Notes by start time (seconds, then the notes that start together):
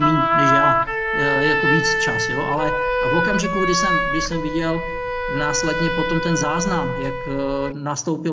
0.00 E4
0.86 A4
2.58 B4
3.42 C#5
4.29 B4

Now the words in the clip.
méně než já, jako víc čas, jo? ale a v okamžiku, kdy jsem, kdy jsem viděl následně potom ten záznam, jak e, nastoupil